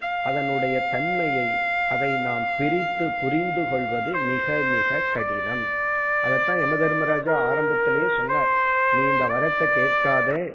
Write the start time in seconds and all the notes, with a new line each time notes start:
0.01 F5
4.13 C5
5.18 D5
7.26 A#4
8.28 C5
9.28 D5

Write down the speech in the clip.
அதனுடைய தன்மையை அதை நாம் பிரித்து புரிந்து கொள்வது மிக மிக கடினம். அதைத்தான் யம தர்மராஜா ஆரம்பத்திலேயே சொன்னார். நீ இந்த வரத்தை கேட்காத